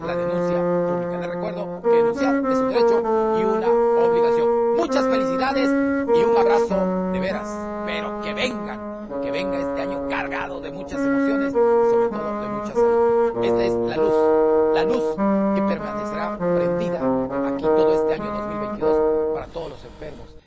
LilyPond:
\new Staff \with { instrumentName = "bassoon" } { \time 4/4 \tempo 4 = 99 f2. ais8 cis'8 | c'8 ais8 a4 ais2 | c'4 cis'4 ais4 fis4 | gis2. cis4~ |
cis2 cis'4 ais4 | gis4 ais4 ais,4 dis4~ | dis4 g4 gis4 f4 | c8 cis8 dis4 gis4 dis4 | }